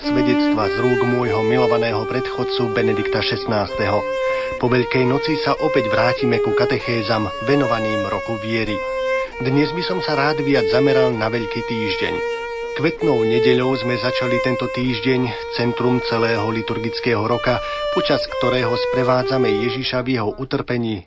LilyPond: \new Staff \with { instrumentName = "violin" } { \time 4/4 \tempo 4 = 97 d'4 g'4 a'4 g'4~ | g'2 c''4. ais'8~ | ais'4 c''4 gis'4 cis''4~ | cis''2 c''4 ais'4~ |
ais'4 a'4 ais'2~ | ais'4 a'4 c''2 | ais'1 | d''4. c''8 b'4 g'4 | }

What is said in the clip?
svedectva z rúk môjho milovaného predchodcu Benedikta XVI. Po Veľkej noci sa opäť vrátime ku katechézam venovaným roku viery. Dnes by som sa rád viac zameral na Veľký týždeň. Kvetnou nedeľou sme začali tento týždeň, centrum celého liturgického roka, počas ktorého sprevádzame Ježiša v jeho utrpení,